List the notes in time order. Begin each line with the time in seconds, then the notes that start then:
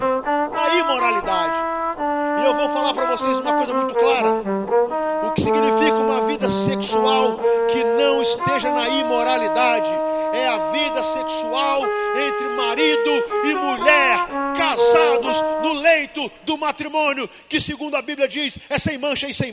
0.00 C4
0.25 D4
0.53 E4
0.98 F4
1.24 E4
1.97 D4
2.97 E4
3.19 C4
3.44 D4
3.70 C4
3.93 A#3
4.18 A3
4.43 G3
4.68 A#3
4.89 D#4
5.43 A3
6.38 G3
6.88 A3
7.39 A#3
8.39 F4
8.62 D4
8.84 D#4
11.81 G#4
12.77 A#4
13.29 G#4
13.53 F#4
13.80 F4
14.29 C#4
14.74 A#3
15.25 D#4